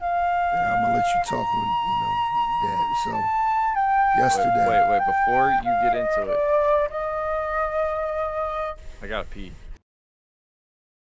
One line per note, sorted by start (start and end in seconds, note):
0.00 1.25 F5
1.25 3.12 A#5
3.12 3.74 A5
3.75 4.37 G5
4.37 4.99 F5
4.99 5.61 G5
5.64 5.93 F5
5.93 6.24 D#5
6.26 6.88 D5
6.89 8.77 D#5